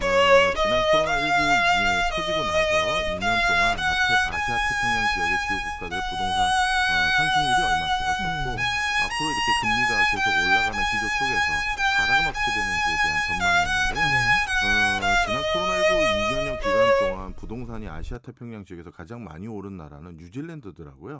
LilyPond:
\new Staff \with { instrumentName = "violin" } { \time 4/4 \tempo 4 = 112 cis''4 dis''4 f''2 | dis''2 f''4 fis''4 | gis''2. fis''4~ | fis''1 |
gis''4 ais''4 gis''4 g''4 | gis''2 g''4 gis''4~ | gis''4 f''8 fis''8 gis''4 fis''4 | f''8 dis''2~ dis''8 cis''4 | }